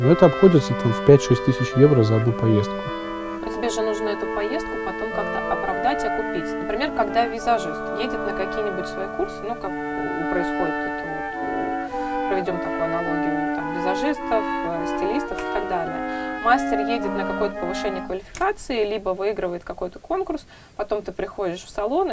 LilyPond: <<
  \new Staff \with { instrumentName = "flute" } { \time 4/4 \tempo 4 = 106 e''4 d''2 e''4 | d''2 cis''2~ | cis''4 d''4 f''4 e''4~ | e''4 d''2.~ |
d''4 fis''2~ fis''8 g''8 | fis''4 g''4 e''4 fis''4 | gis''4 a''4 gis''4 fis''4~ | fis''4 f''4 dis''2 | }
  \new Staff \with { instrumentName = "oboe" } { \time 4/4 c''4 b'4 d''4. c''8 | b'2 a'2~ | a'1~ | a'8 g'8 fis'2.~ |
fis'4 a'2.~ | a'4 b'4 a'2 | b'4 cis''4 b'8 ais'4. | gis'2 ais'4 gis'4 | }
  \new Staff \with { instrumentName = "clarinet" } { \time 4/4 g'1~ | g'4 e'2.~ | e'4 a4 d'2 | cis'4 a2.~ |
a4 d'2. | e'4 d'4 e'4 d'4~ | d'4 e'4 f'4 fis'4 | dis'4 cis'2 c'4 | }
  \new Staff \with { instrumentName = "bassoon" } { \time 4/4 c'4 g4 b4 c'4 | g4 gis4 a2~ | a4 f8 e8 d4 a4 | a,4 d2.~ |
d2 d'2 | cis'4 b4 cis'4 d'4 | b4 cis'4 d'4 dis'4 | c'4 cis'4 g4 gis4 | }
>>